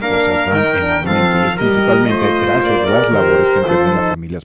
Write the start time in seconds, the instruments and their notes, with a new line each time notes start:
0.00 double bass A#3, horn D4, trumpet A#4, violin F5
0.51 double bass D#3, horn D#4, violin G5
0.80 horn D4
1.02 double bass F3, horn C4, trumpet A4, violin F5
1.56 double bass G3, horn G4, trumpet A#4, violin D#5
2.07 double bass A3, horn F4, trumpet C5
2.61 double bass A#3, violin D5
2.86 horn G4, trumpet A#4
2.98 horn G#4
3.12 double bass D#3, horn G4, violin C5
3.65 double bass F3, horn F4, trumpet A4
3.91 horn D#4